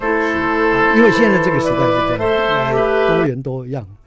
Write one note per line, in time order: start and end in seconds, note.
0.00 1.09 A3
0.00 2.19 E4
0.00 1.65 A4
0.00 1.62 C5
1.11 2.17 E3
1.62 2.19 B4
1.62 2.17 D5
2.17 3.26 A3
2.17 2.72 A4
2.17 2.73 C5
2.17 3.26 E5
2.72 3.26 G4
2.72 3.26 B4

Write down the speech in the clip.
是啊，因为现在这个时代是这样，买多元多样，